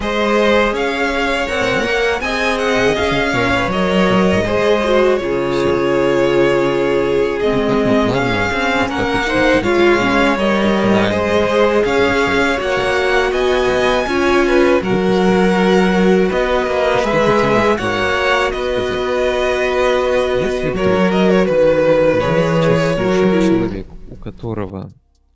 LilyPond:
<<
  \new Staff \with { instrumentName = "violin" } { \time 4/4 \tempo 4 = 81 dis''4 f''4 fis''4 gis''8 fis''8 | f''4 dis''2 cis''4~ | cis''2 dis''4 f''4 | fis''4 f''4 dis''2 |
f''4 fis''4 gis''2 | fis''2 dis''4 e''4 | fis''4 dis''2. | cis''8 dis''16 cis''16 b'4 cis''2 | }
  \new Staff \with { instrumentName = "violin" } { \time 4/4 c''4 cis''2 dis''4~ | dis''8 cis''4. c''4 gis'4~ | gis'1 | ais'8 c''8 cis''2 c''4 |
cis''2 dis''4 cis''8 b'8 | ais'2 b'2 | cis''4 b'2. | ais'4 b'2 ais'4 | }
  \new Staff \with { instrumentName = "viola" } { \time 4/4 gis'2 ais'4 gis'4~ | gis'8 ais'16 b'16 ais'4 gis'8 fis'8 f'4~ | f'2 c'4 cis'4~ | cis'8 dis'8 f'8 cis'8 ais'4 gis'4~ |
gis'4 fis'2 f'4 | fis'2. gis'4 | fis'1~ | fis'2 gis'4 fis'8 e'8 | }
  \new Staff \with { instrumentName = "cello" } { \time 4/4 gis4 cis'4 c'8 ais8 c'4 | cis'4 fis4 gis4 cis4~ | cis2 gis4 cis'8 c'8 | ais4 gis4 g4 gis4 |
cis'4 ais4 b4 cis'4 | fis2 b8 ais8 gis4 | ais4 b2. | fis4 dis4 e4 fis4 | }
>>